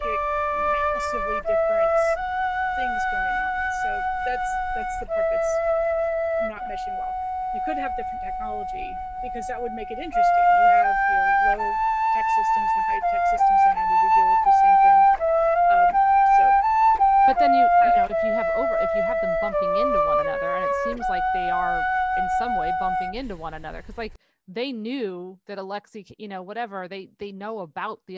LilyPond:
\new Staff \with { instrumentName = "flute" } { \time 4/4 \tempo 4 = 83 d''2 e''4 fis''4~ | fis''2. e''4~ | e''4 fis''2.~ | fis''2 f''4 g''4 |
a''2 f''8 g''8 a''4 | g''4 e''8 f''8 g''4 a''8 g''8 | f''4 e''2 d''4 | cis''4 fis''2. | }